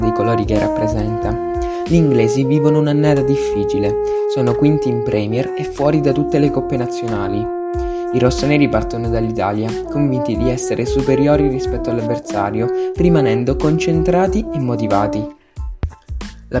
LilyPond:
\new Staff \with { instrumentName = "horn" } { \time 4/4 \tempo 4 = 125 f'4 dis'4 f'2 | gis'4 ais'4 gis'2~ | gis'2. fis'4 | f'1~ |
f'1 | fis'8 e'8 d'8 e'8 fis'8 gis'8 a'8 g'8 | fis'8 e'8 d'8 e'8 fis'4 g'4 | fis'2 e'8 d'4. | }